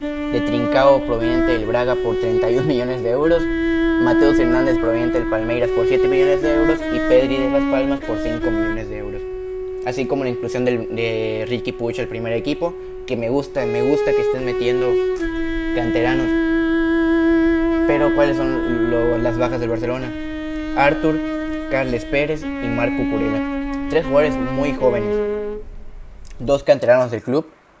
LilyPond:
\new Staff \with { instrumentName = "viola" } { \time 4/4 \tempo 4 = 75 d'4. e'8 fis'2 | e'2. fis'4 | e'8 dis'8 cis'4 dis'8 e'8 fis'4~ | fis'1~ |
fis'4 gis'4 fis'4 e'4~ | e'1~ | e'4 dis'2. | cis'2 c'4 gis4 | }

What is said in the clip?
de Trincao proveniente del Braga por 31 millones de euros, Mateus Hernández proveniente del Palmeiras por 7 millones de euros y Pedri de Las Palmas por 5 millones de euros. Así como la inclusión de Ricky Puch al primer equipo, que me gusta, me gusta que estén metiendo canteranos. Pero ¿cuáles son las bajas del Barcelona? Arthur, Carles Pérez y Marco Curela. Tres jugadores muy jóvenes. Dos canteranos del club,